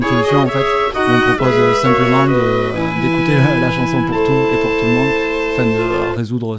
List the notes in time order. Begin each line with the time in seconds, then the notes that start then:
0.00 C#4 E4 G#4 C#5
0.23 F#4 D#5
0.46 G#4 C#5 E5
0.91 D#4 F#4 D#5 F#5
1.37 G#3 G#4 B4 E5
1.82 A#3 F#4 C#5
2.27 B3 B4 D#5
2.74 E3 E4 G#5
4.11 A3 C5 A5
5.74 F4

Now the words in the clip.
de solution, en fait, où on propose euh, simplement d'écouter la, la chanson pour tout et pour tout le monde, afin de euh, résoudre